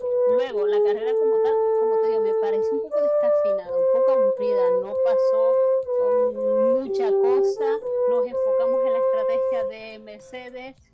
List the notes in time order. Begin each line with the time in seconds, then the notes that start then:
0.00 B4
0.50 G#4
0.98 A4
2.90 D5
3.65 C5
4.36 B4
4.88 C5
5.85 B4
6.34 C5
6.85 G4
7.56 A4
7.82 B4
8.31 C5